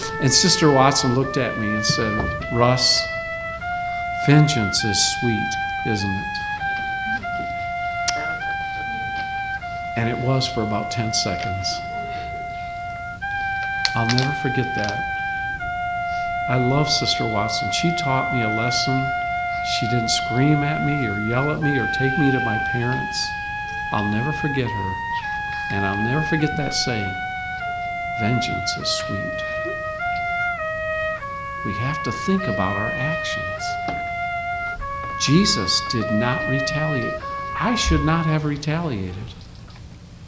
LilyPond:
\new Staff \with { instrumentName = "trumpet" } { \time 4/4 \tempo 4 = 50 a'4 d''4 e''4 f''4 | g''4 gis''8 g''8 f''4 g''4 | f''2. g''4~ | g''4 f''2.~ |
f''2 g''4 gis''4~ | gis''8 ais''8 gis''4 fis''4 f''4 | dis''4 f''8 dis''8 cis''4 dis''4 | f''4 cis''4 dis''4 cis''4 | }